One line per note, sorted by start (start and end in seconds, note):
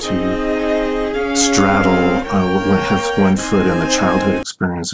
0.00 1.13 C4
0.00 1.14 D#4
0.00 2.22 G#4
0.00 1.13 D#5
1.13 2.24 C#4
1.13 1.70 C#4
1.13 2.24 F5
1.70 2.24 C4
2.23 3.35 A#3
2.23 3.35 A#4
2.23 3.34 C#5
2.23 3.35 G5
3.35 4.43 C4
3.35 4.43 D#4
3.35 4.43 C5
3.35 4.43 G#5